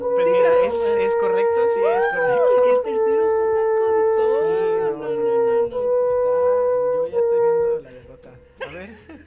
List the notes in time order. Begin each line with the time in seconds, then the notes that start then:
0.00 B4
0.69 A#4
2.15 B4
2.84 A4
4.99 A#4
5.71 B4
7.12 A#4